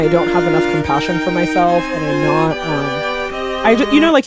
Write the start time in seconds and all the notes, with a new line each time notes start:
0.00 D4 F4 A#4 F5
0.82 D#4 G5
1.65 C4 C5 G#5
2.08 F4
2.48 B3 G4 D5 G5
3.30 C4 D#5
3.72 G#3